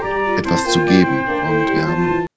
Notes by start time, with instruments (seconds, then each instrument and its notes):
0.00 tuba G3, viola G4, trumpet D5, flute A#5
0.26 viola F4
0.43 tuba C4, viola E4, trumpet C5, flute A5
0.64 tuba A#3, viola F4, flute G5
0.86 trumpet D5
1.01 tuba C4, viola E4, trumpet C5
1.26 tuba A#3, viola D4
1.45 tuba A3, viola E4
1.67 tuba G3
1.86 tuba F3, viola F4, flute A5
2.07 tuba E3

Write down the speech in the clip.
etwas zu geben. Und wir haben